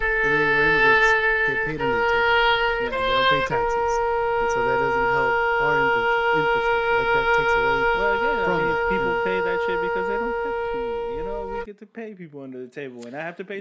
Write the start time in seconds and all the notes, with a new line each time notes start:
0.00 A4
1.78 A#4
2.91 C5
3.50 A#4